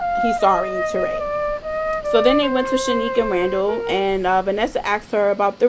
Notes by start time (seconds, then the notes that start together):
0.00 F5
0.38 D#5
1.19 D5
1.62 D#5
2.03 D5
2.42 C5
3.66 A#4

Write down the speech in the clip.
he's sorry to Rae. So then they went to Shanique and Randall, and uh, Vanessa asked her about the